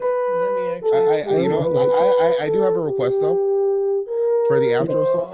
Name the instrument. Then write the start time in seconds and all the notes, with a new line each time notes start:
horn
0.00 B4
0.81 A4
1.25 G4
1.43 A4
1.62 B4
2.43 A4
2.85 G4
4.07 A#4
4.86 C5